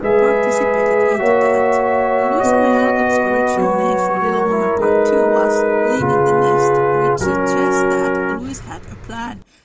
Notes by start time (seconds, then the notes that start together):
0.00 G#3 G#4 B4 E5
1.18 A#3 F#4 C#5
2.39 B3 D#5
3.03 B4
3.55 F#3 C#5
4.21 A#4
4.50 E4
4.77 G#3 D#4 B4
5.99 C#3 F4 G#4
7.20 F#3 C#4 F#4 A#4